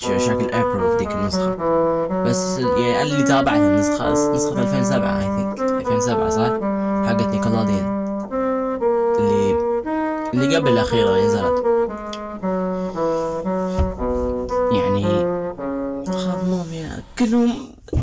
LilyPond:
\new Staff \with { instrumentName = "bassoon" } { \time 4/4 \tempo 4 = 116 b,4 b8 ais8 gis8 fis8 e4 | fis4 b4 cis'8. d'4 d16~ | d8. g2 c'8 b8 a16~ | a8. g2.~ g16 |
c'4 ais2 dis'4 | cis'8 b8 ais4 b8 ais8 gis4 | fis4 e4 fis4 b,4 | b4 f4 cis4 fis4 | }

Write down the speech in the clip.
شكل ابريل في ديك النسخة. بس يعني اللي تابعت النسخة نسخة 2007 I think 2007 صح؟ حقت نيكولوديان اللي اللي قبل الأخيرة اللي نزلت. يعني خمام يا كلهم